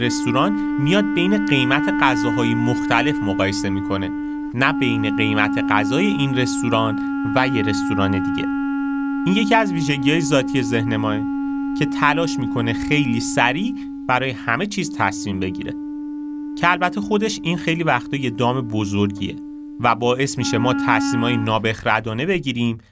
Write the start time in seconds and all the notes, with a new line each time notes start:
0.00 D4
4.56 C#4
14.72 D4
20.37 C#4